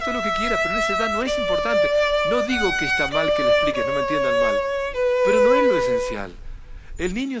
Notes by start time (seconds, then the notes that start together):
0.00 E5
1.25 D5
2.48 F#5
3.11 D5
3.73 C#5
4.94 B4